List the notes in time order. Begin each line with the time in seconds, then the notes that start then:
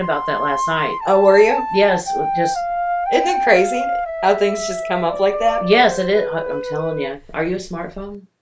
0.00 C6
0.99 A5
2.04 G5
2.55 F5
3.05 G5
3.55 F5
4.05 E5
5.08 D5
5.87 C5
6.13 B4